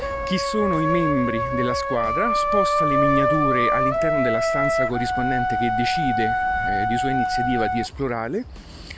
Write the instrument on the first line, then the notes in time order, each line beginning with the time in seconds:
flute
0.00 C#5
1.95 D5
3.91 E5
4.92 F#5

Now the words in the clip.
chi sono i membri della squadra, sposta le miniature all'interno della stanza corrispondente che decide eh, di sua iniziativa di esplorare